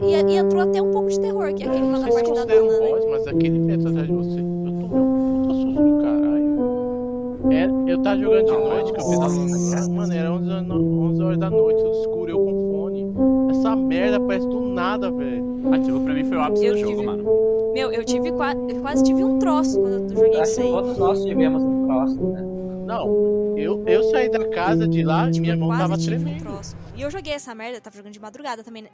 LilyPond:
\new Staff \with { instrumentName = "tuba" } { \time 4/4 \tempo 4 = 73 g2 c'8 ais8 a4 | e4 f4 c'4 d'4 | b4 c'4 a4 f4~ | f4 e4 a4 g4 |
c'4 b2 c'4 | gis4 a4 b4 c'4 | g8 a8 b8 g8 c'4 fis4 | gis4 a4 e2 | }